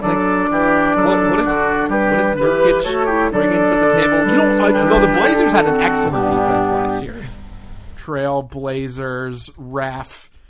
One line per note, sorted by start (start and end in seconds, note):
0.00 0.48 F#3
0.00 2.34 D4
0.00 0.49 A4
0.00 1.88 D5
0.50 0.95 E3
0.50 0.96 G4
0.95 1.41 F#3
0.95 1.43 A4
1.44 1.88 D3
1.44 1.89 F#4
1.88 2.35 G3
1.88 2.35 G4
1.88 2.83 B4
2.35 2.84 E3
2.35 2.84 G4
2.35 2.82 B4
2.83 3.31 A3
2.83 3.07 F#4
2.83 3.05 A4
2.83 3.30 C#5
3.05 3.31 E4
3.05 3.29 G4
3.31 3.78 F#3
3.31 5.65 D4
3.31 4.72 A4
3.31 4.26 D5
3.78 4.22 D3
4.22 5.16 G3
4.22 5.18 B4
4.72 5.64 G4
5.16 6.10 D3
5.16 6.11 A4
5.64 6.12 C4
5.64 6.10 F#4
6.10 7.04 G2
6.10 7.06 B3
6.10 7.04 D4
6.10 7.05 G4